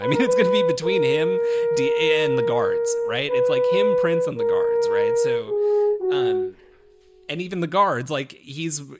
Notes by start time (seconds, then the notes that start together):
0.00 B4
0.14 A#4
0.25 B4
0.82 A#4
3.27 B4
4.36 A#4
5.47 G#4
5.99 F#4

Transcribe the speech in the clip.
I mean, it's going to be between him and the guards, right? It's like him, Prince, and the guards, right? So, um, and even the guards, like he's